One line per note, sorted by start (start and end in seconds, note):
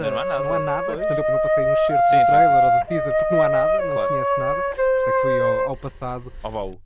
0.00 0.95 C#5
0.97 1.88 D#5
1.88 2.83 F5
2.87 3.78 D#5
3.78 4.74 C#5
4.77 5.72 C5